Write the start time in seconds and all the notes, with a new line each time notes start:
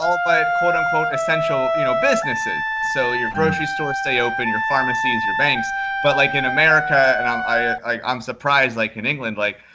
0.00 F5
1.11 E5
2.22 A5
3.33 G5
4.43 A5
5.54 G5
6.67 F#5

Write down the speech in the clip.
all but quote unquote essential you know businesses. So your grocery stores stay open, your pharmacies, your banks. But like in America, and I'm I like I'm surprised like in England, like